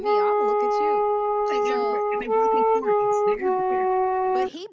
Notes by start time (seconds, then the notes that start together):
0.00 G#4
2.25 A4
2.80 G#4
3.36 F#4